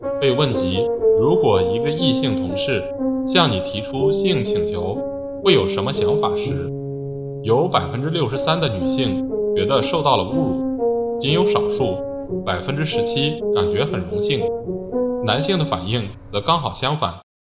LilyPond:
\new Staff \with { instrumentName = "tuba" } { \time 4/4 \tempo 4 = 121 cis'4 c'8 ais8 a4 ais4 | c'4 cis'4 c'4 cis'4 | g4 gis4 cis'4 g4 | gis4 cis2.~ |
cis8. cis'4 c'4 gis4 cis'16~ | cis'8. c'4 ais4 gis4 cis'16~ | cis'8. fis4~ fis16 ais4 gis4 | fis8 gis8 ais8 fis8 b4 cis'4 | }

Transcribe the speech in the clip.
被问及如果一个异性同事向你提出性请求，会有什么想法时，有百分之六十三的女性觉得受到了侮辱，仅有少数百分之十七感觉很荣幸。男性的反应则刚好相反。